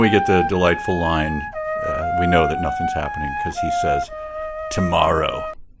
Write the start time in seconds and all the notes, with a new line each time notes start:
0.00 G5
0.52 G#5
1.53 D#5
2.01 F5
2.50 F#5
3.02 G#5
3.55 F5
4.07 D#5